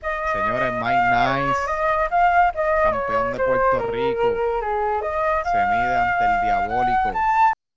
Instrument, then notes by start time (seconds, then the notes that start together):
flute
0.02 D#5
0.84 F5
1.25 C#5
1.66 D#5
2.10 F5
2.54 D#5
2.92 C#5
3.37 C5
3.78 A#4
4.61 G#4
5.01 D#5
5.44 F5
6.68 F#5
7.13 A5